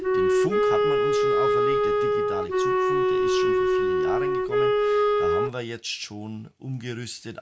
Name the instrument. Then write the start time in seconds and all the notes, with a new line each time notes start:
clarinet
0.00 F#4
0.48 G#4
2.49 F#4
4.48 G#4